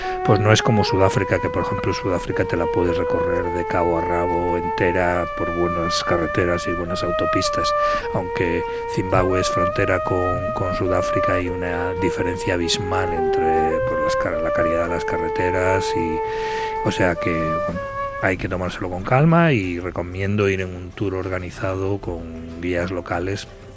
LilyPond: \new Staff \with { instrumentName = "flute" } { \time 4/4 \tempo 4 = 105 fis'4 gis'8 ais'8 b'2 | ais'4 b'4 a'2~ | a'4 d''2. | dis''4 d''4 ais'2 |
c''16 dis''16 d''8 dis''2 d''4 | ais'2 gis'4 g'4 | c''4 d''4 a'2~ | a'2 d''4 cis''4 | }